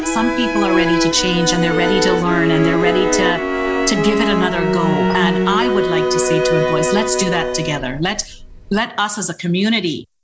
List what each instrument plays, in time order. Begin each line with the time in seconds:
0.00 cello E4, viola E4, violin B4 G#5
1.13 cello B3, viola D#4, violin F#5
1.69 violin A4
2.23 cello C#4, viola E4, violin G#4 E5
2.80 cello B3, viola D#4
3.35 cello A#3, viola C#4, violin F#4
3.94 cello G#3, violin G#4
4.48 cello F#3, viola F#4, violin A#4
5.58 cello B3, violin B4 D#5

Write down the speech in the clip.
Some people are ready to change and they're ready to learn and they're ready to to give it another go and i would like to say to employees let's do that together let let us as a community